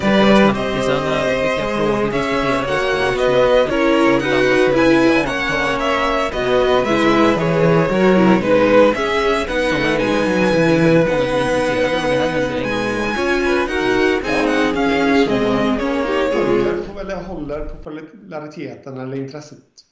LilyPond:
<<
  \new Staff \with { instrumentName = "violin" } { \time 4/4 \tempo 4 = 114 d''4 dis''2. | e''4 fis''4 dis''4 cis''4 | fis''4 gis''4 fis''4 e''4 | dis''4 e''4 cis''2 |
b'4 e''4 fis''4 gis''4~ | gis''4 fis''2. | gis''2 fis''4 gis''8 fis''8 | f''4 dis''4 cis''2 | }
  \new Staff \with { instrumentName = "violin" } { \time 4/4 b'4 c''2. | cis''2 b'4 ais'4 | b'2 cis''2 | b'2. ais'4 |
b'4 gis'4 b'2~ | b'1~ | b'4 cis''8 b'8 ais'4 gis'4~ | gis'2~ gis'8 g'8 gis'4 | }
  \new Staff \with { instrumentName = "viola" } { \time 4/4 g'2. gis'4~ | gis'4 fis'2 e'4 | fis'4 e'4 cis'2 | fis'4 e'4 gis'4 fis'8 e'8 |
dis'4 cis'4 dis'2 | e'4 dis'2.~ | dis'4 f'4 fis'4 dis'4 | cis'4 c'4 cis'8 dis'8 f'4 | }
  \new Staff \with { instrumentName = "cello" } { \time 4/4 g4 c'2 gis4 | cis'4 ais4 b4 cis'4 | dis'4 e'4 ais2 | b4 gis4 e4 fis4 |
gis4 cis'4 b8 a8 gis8 fis8 | e4 b2. | gis4 cis'4 dis'4 c'4 | cis'4 gis4 ais4 gis4 | }
>>